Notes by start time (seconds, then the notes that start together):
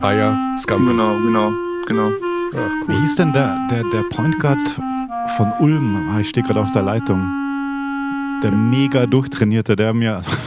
0.00 C4
0.65 F4
1.90 G4
2.19 F4
2.53 D#4
2.84 D4
3.15 C4
3.79 F4
4.12 D#4
4.41 D4
4.75 C4
5.07 A#3
5.67 D#4
6.32 C4
6.94 C#4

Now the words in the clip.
Eier, Scampis. Genau, genau, genau. Ja, cool. Wie hieß denn der, der, der Point Guard von Ulm? Ah, ich stehe gerade auf der Leitung. Der ja. mega durchtrainierte, der mir